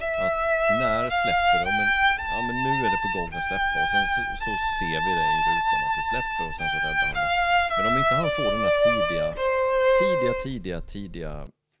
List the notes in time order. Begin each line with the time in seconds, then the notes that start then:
0.00 E5
1.10 F5
1.65 G5
2.18 A5
3.31 G5
4.40 A5
6.58 G5
7.14 F5
7.70 E5
8.22 D5
9.37 C5